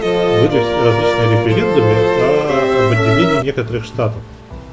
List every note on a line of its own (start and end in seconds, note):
0.00 0.51 F3
0.00 2.44 F4
0.00 0.50 A4
0.00 0.49 D#5
0.49 1.48 A#3
0.49 1.47 A#4
0.49 1.47 D5
1.47 2.46 F3
1.47 2.45 A4
1.47 2.47 C5
2.45 2.92 C4
2.45 2.93 G4
2.45 2.94 C5
2.45 3.42 E5
2.92 3.41 C#4
2.92 3.19 A4
2.92 3.42 E5
3.19 3.42 A#4